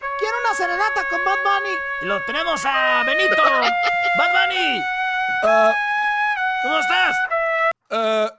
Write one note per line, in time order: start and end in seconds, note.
0.01 2.73 C#5
2.73 3.61 D#5
3.61 4.52 F5
4.55 5.45 F#5
5.46 6.36 G#5
6.36 7.27 F#5
7.30 7.71 E5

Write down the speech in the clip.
Quiero una serenata con Bad Bunny. Y lo tenemos a Benito. Bad Bunny. ¿Cómo estás?